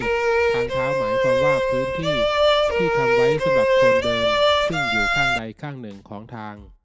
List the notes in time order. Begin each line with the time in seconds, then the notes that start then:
0.00 A#4
0.69 C5
2.02 D5
2.70 A#4
3.39 C5
4.01 D5
4.72 F5